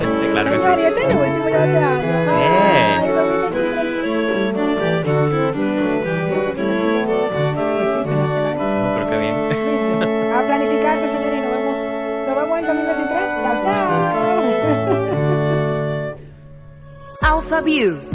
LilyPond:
<<
  \new Staff \with { instrumentName = "clarinet" } { \time 4/4 \tempo 4 = 119 a'2. b'4~ | b'4 cis''4 a'4 b'4 | cis''4 d''4 a'4 b'4~ | b'4 cis''4 d''4 e''4 |
d''4 e''2.~ | e''1~ | e''4 fis''2 e''8 fis''16 g''16 | e''4.~ e''16 d''2~ d''16 | }
  \new Staff \with { instrumentName = "violin" } { \time 4/4 e'4 fis'8 gis'8 a'2 | gis'2 fis'4 e'4~ | e'4 d'8 g'8 fis'8 e'8 d'4 | g'8 fis'8 e'4 a'8 fis'8 g'4 |
fis'4 b'4 a'2~ | a'1~ | a'2 b'4. g'8 | a'4. g'8 fis'2 | }
  \new Staff \with { instrumentName = "horn" } { \time 4/4 cis'2 e'4 fis'4 | e'8 d'8 cis'2 b4 | a2 d'8 c'8 b8 a8 | g4 a4. d'4 cis'8 |
d'2. cis'4~ | cis'1~ | cis'4 d'2.~ | d'8 b8 cis'4 a2 | }
  \new Staff \with { instrumentName = "double bass" } { \time 4/4 a8 gis8 fis4 cis4 d4 | e4 f4 fis4 gis4 | a8 g8 fis8 e8 d4 g8 fis8 | e8 fis8 g8 a8 fis8 d8 a4 |
d4 g4 a2~ | a1~ | a4 d'8 cis'8 b8 a8 g8 e8 | a4 a,4 d2 | }
>>